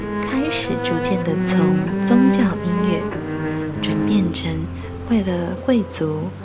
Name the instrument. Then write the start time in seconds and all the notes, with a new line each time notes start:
cello
0.00 G#3
0.33 A#3
0.63 B3
1.25 F#3
1.88 G3
2.49 G#3
3.14 D#3
3.74 G#2